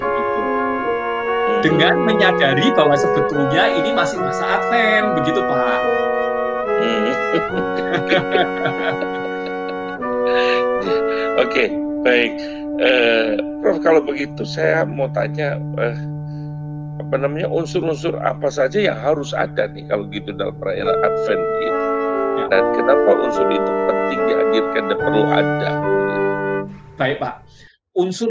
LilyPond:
<<
  \new Staff \with { instrumentName = "trumpet" } { \time 4/4 \tempo 4 = 72 cis''1 | fis''4 e''4 dis''2 | e''4 fis''2. | d''4 e''4 fis''2~ |
fis''1~ | fis''1~ | fis''4 e''2 d''4 | e''2 fis''4 b'4 | }
  \new Staff \with { instrumentName = "horn" } { \time 4/4 gis'4 ais'4 b'4 ais'8 b'8 | cis''4 ais'4 b'2~ | b'4 ais'2. | fis'4 a'2.~ |
a'1~ | a'1~ | a'2~ a'8 g'8 f'4 | ais'4 a'2 g'4 | }
  \new Staff \with { instrumentName = "trombone" } { \time 4/4 f'4. fis'8 gis'4 fis'4 | cis'4 fis'2. | gis'4 cis'2. | b4 cis'4 d'2~ |
d'1~ | d'1~ | d'2 cis'4 d'4~ | d'4 cis'4 d'2 | }
  \new Staff \with { instrumentName = "tuba" } { \time 4/4 cis'8 c'8 ais4 f4 fis8 gis8 | ais4 fis4 b4 ais4 | gis4 fis2. | b4 a4 d'2~ |
d'4 d2.~ | d1~ | d4 a2 ais8 a8 | g4 a4 d4 g4 | }
>>